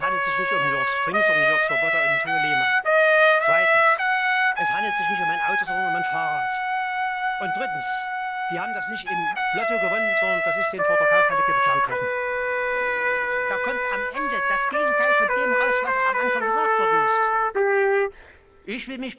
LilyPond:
\new Staff \with { instrumentName = "trumpet" } { \time 4/4 \tempo 4 = 106 cis''2 dis''4 e''4 | fis''4 dis''4 e''4 fis''4 | gis''2 fis''2~ | fis''1 |
gis''8 fis''8 e''2 d''4 | cis''4 b'2.~ | b'4 cis''4 d''4 b'4 | c''8 b'8 a'2 g'4 | }